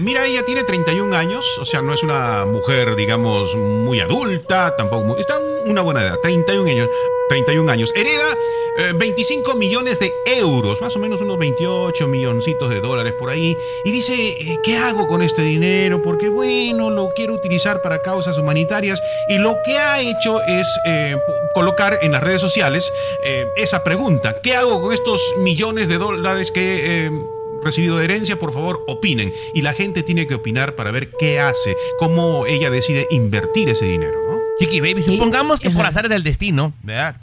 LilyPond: \new Staff \with { instrumentName = "horn" } { \time 4/4 \tempo 4 = 54 b'4. ais'8 b'2 | cis''4. b'4. ais'4 | b'1~ | b'4 a'4 gis'4 cis''4~ |
cis''4 dis''4 e''4 d''4 | cis''2 b'4 a'4~ | a'1 | b'2 a'2 | }